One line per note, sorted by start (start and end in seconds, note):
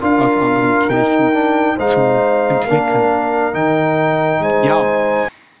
0.00 0.89 D4
0.00 0.88 F4
0.00 1.75 A#4
0.00 0.89 F5
0.89 1.77 D#4
0.89 1.33 D#4
0.89 1.77 G5
1.33 1.77 D4
1.75 2.66 G#3
1.75 2.67 D#4
1.75 2.64 C5
1.75 3.54 F5
2.64 3.53 A#3
2.64 3.52 D4
2.64 4.40 A#4
3.52 4.39 D#3
3.52 5.28 D#4
3.52 4.42 G5
4.39 5.28 G#3
4.39 5.28 C5
4.39 5.28 G#5